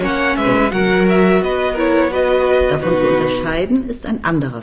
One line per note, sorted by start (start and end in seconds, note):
0.00 0.35 A#3
0.00 0.70 C#4
0.00 0.36 C#5
0.00 0.36 F#5
0.36 0.72 G#3
0.36 0.72 B4
0.36 0.70 E5
0.70 1.41 F#3
0.70 1.75 F#4
0.70 1.42 A#4
0.70 1.05 F#5
1.09 1.42 E5
1.41 2.80 B3
1.41 1.72 B4
1.41 1.77 D#5
1.72 2.10 E4
1.72 2.07 A#4
1.72 2.13 C#5
2.10 2.80 F#4
2.10 2.80 B4
2.10 2.82 D#5
2.80 3.51 B2
2.80 3.49 D#4
2.80 3.49 F#4
2.80 3.51 B4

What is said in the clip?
Rechtsgeltung. Davon zu unterscheiden ist ein anderer